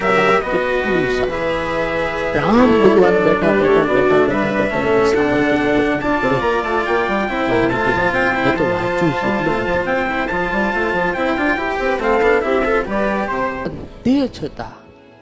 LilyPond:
<<
  \new Staff \with { instrumentName = "trumpet" } { \time 4/4 \tempo 4 = 140 e''4 dis''2 e''4~ | e''2 cis''4 d''4 | b'8 cis''8 d''4 e''2 | fis''2 a''4 ais''8 a''8 |
g''2 a''4 g''4 | a''2. g''4 | a''2 g''2 | f''4 e''4 d''4 c''4 | }
  \new Staff \with { instrumentName = "viola" } { \time 4/4 ais'4 b'2.~ | b'2 a'2 | g'4 fis'4 b'4 a'4~ | a'2 d''2~ |
d''4 c''2.~ | c''1~ | c''2.~ c''8 b'8 | a'4 g'8 a'8 b'4 c''4 | }
  \new Staff \with { instrumentName = "cello" } { \time 4/4 g'4 fis'2 gis'4~ | gis'2 e'4 d'4~ | d'2. cis'4 | d'2 f'2~ |
f'4 e'4 f'4. e'8 | f'2.~ f'8 e'8 | f'2 e'8 f'8 g'4 | c'8 d'8 e'8 f'8 g'2 | }
  \new Staff \with { instrumentName = "bassoon" } { \time 4/4 fis4 b4 b,4 e4~ | e2 a8 g8 fis4 | g8 a8 b8 a8 g4 a4 | d2 d'8 c'8 ais8 a8 |
ais8 g8 c'8 ais8 a8 f8 c'4 | f4. g8 a8 f8 c'4 | f8 g8 a8 f8 c'8 d'8 e'8 c'8 | a8 b8 c'4 g4 c4 | }
>>